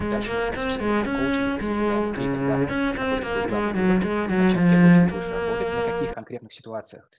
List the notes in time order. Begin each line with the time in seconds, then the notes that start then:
0.00 G#3
0.25 A#3
0.55 C4
0.79 G#3
1.05 C#4
1.60 G#3
2.16 C#3
2.68 C#4
2.96 C4
3.22 A#3
3.49 G#3
3.74 F#3
4.03 G#3
4.29 F#3
4.55 F3
5.09 A#3